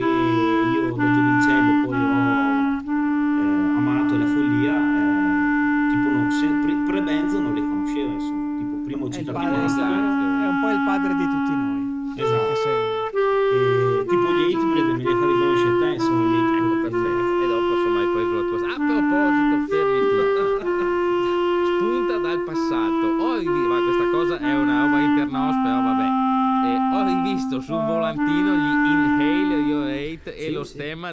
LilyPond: \new Staff \with { instrumentName = "clarinet" } { \time 4/4 \tempo 4 = 64 e'4 d'4 cis'4 d'4~ | d'1~ | d'2 cis'2~ | cis'4 a'4 g'4 f'8 e'8 |
f'4 e'4 f'2 | d'4 g'4 f'2 | e'4 f'4 d'4 c'4~ | c'4. a8 d'2 | }